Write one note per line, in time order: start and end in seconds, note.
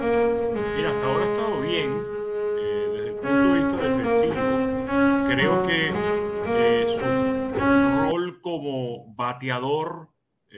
0.00 0.54 A#3
0.54 3.23 G#3
3.23 3.77 C#4
3.79 4.02 C4
4.02 4.29 A#3
4.35 4.87 C4
4.87 5.39 C#4
5.39 5.93 F#3
5.93 6.45 G#3
6.45 6.99 A#3
7.00 7.54 C4
7.58 8.11 C#4